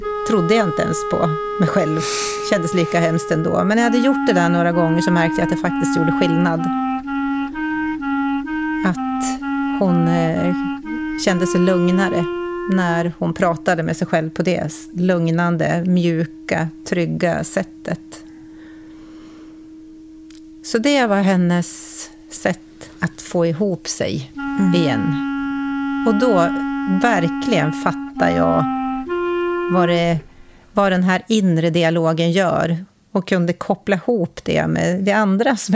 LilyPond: \new Staff \with { instrumentName = "clarinet" } { \time 4/4 \tempo 4 = 64 gis'1 | cis'4 dis'4 cis'4 c'8 cis'8 | dis'8 cis'8 dis'8 c'8 cis'8 c'8 cis'8 dis'8 | f'2 dis'2~ |
dis'1~ | dis'1~ | dis'2 cis'2~ | cis'2 c'4 f'4 | }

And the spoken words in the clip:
trodde jag inte ens på mig själv. Kändes lika hemskt ändå. Men när jag hade gjort det där några gånger så märkte jag att det faktiskt gjorde skillnad Att hon eh, kände sig lugnare när hon pratade med sig själv på det lugnande, mjuka, trygga sättet. Så det var hennes sätt att få ihop sig mm. igen. Och då verkligen fattar jag vad, det, vad den här inre dialogen gör och kunde koppla ihop det med det andra som